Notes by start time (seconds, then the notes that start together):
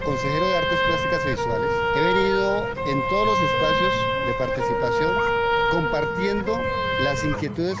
0.00 C5
1.36 A#4
2.75 C5
4.58 A#4
6.45 C5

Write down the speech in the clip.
consejero de artes plásticas y visuales, he venido en todos los espacios de participación compartiendo las inquietudes